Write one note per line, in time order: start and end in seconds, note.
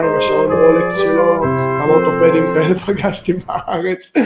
0.00 0.26 G#3
0.00 0.46 D#4
0.00 0.47 C5
0.00 0.93 C5
0.26 0.48 G3
0.48 0.95 F3
0.48 0.94 G#4
0.48 1.41 D5
0.93 1.41 G3
0.93 1.16 G4
0.93 1.39 B4
1.16 1.39 F4
1.39 1.85 C3
1.39 1.85 E4
1.39 1.85 G4
1.39 2.78 C5
1.85 2.76 F3
1.85 2.77 C4
1.85 2.78 A4